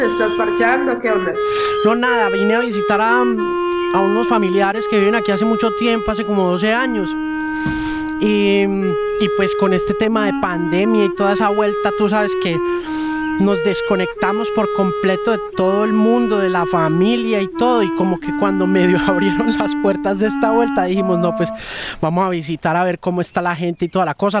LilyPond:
\new Staff \with { instrumentName = "clarinet" } { \time 4/4 \tempo 4 = 89 f'4. fis'8 gis'4 ais'4 | gis'8 fis'8 f'2 gis'4~ | gis'2 dis'2~ | dis'4 gis'2 cis'8 dis'8 |
f'8 fis'8 gis'4 fis'8 f'8 dis'4 | ais'4 gis'2 fis'4~ | fis'2 e'4 d'4~ | d'2 cis'4 a4 | }